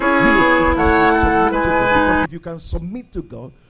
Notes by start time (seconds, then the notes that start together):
0.00 C#4 E4 G#4 C#5
0.37 B3
0.76 A3 C#5 F#5
1.13 A4
1.51 G#3 B4 G#5
1.89 D#4